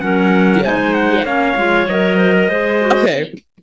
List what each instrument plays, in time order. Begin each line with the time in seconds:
0.00 cello F#3, clarinet C#4 A#4, trumpet F#5
0.64 cello G#3, clarinet D#4 C5, trumpet G#5
0.94 trumpet F#5
1.22 cello A#3, clarinet C#4 C#5, trumpet F5
1.56 cello G#3, clarinet F4
1.86 cello F#3, clarinet A#4, trumpet D#5
2.17 clarinet C5
2.33 clarinet A#4
2.48 cello G#3, clarinet G#4 C5
2.80 clarinet F#4